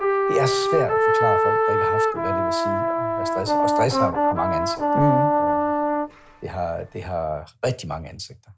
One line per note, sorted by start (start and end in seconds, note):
0.00 0.87 G4
0.88 2.15 A4
2.15 3.45 E4
3.45 3.89 D4
3.91 4.12 C4
4.15 4.35 D4
4.35 4.78 E4
4.79 6.09 D4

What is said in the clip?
det er svært at forklare folk, der ikke har haft det, hvad det vil sige at være stress. Og stress har, har mange ansigter. Mm. Øh, det, har, det har rigtig mange ansigter.